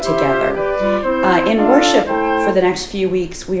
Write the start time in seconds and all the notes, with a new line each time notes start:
0.00 E4 G4 C5 E5
0.29 F4
0.52 G4 B4 D5
0.79 G3 F4
1.01 C4 E4 C5
1.54 D4 F4 A4 F5
2.04 A3 E4 C5 G5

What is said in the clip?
together. Uh, in worship, for the next few weeks, we